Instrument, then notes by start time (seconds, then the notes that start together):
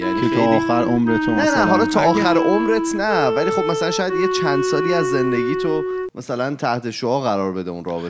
clarinet
0.00 E4
1.03 D#4
2.02 E4
3.05 A4
4.05 F#4